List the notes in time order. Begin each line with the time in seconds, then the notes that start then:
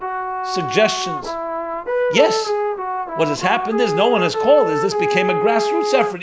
0.00 F#4
1.24 E4
1.86 B4
2.15 A4
2.45 G#4
2.77 F#4
3.07 E4
3.40 F#4
3.71 G#4
4.32 A4
4.91 G#4